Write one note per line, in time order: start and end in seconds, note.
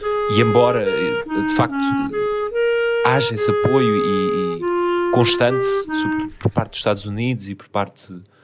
0.00 0.81 G#4
0.81 1.23 A#4
1.25 1.67 D#4
1.67 2.09 C#4
2.09 2.51 G#4
2.51 3.34 A#4
3.34 4.58 G#4
4.58 5.42 F4
5.47 5.85 G4
5.85 6.27 D#4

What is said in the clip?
E embora eh, de facto haja esse apoio e, e constante, sobretudo por parte dos Estados Unidos e por parte